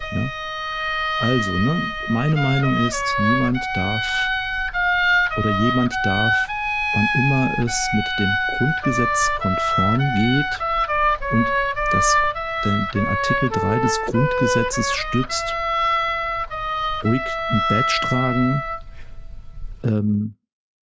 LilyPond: \new Staff \with { instrumentName = "oboe" } { \time 4/4 \tempo 4 = 102 dis''1 | f''8 dis''8 cis''4 fis''2 | f''4 dis''4 fis''4 gis''4~ | gis''4 fis''2 d''4 |
e''4 fis''4 e''8 d''8 cis''4 | d''4 e''4 cis''4 a'4 | b'4 cis''8 dis''8 e''2 | dis''4 e''2. | }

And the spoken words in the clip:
ja. Also, ne, meine Meinung ist, niemand darf oder jemand darf, wann immer es mit dem Grundgesetz konform geht und das, den, den Artikel 3 des Grundgesetzes stützt, ruhig ein Badge tragen, ähm,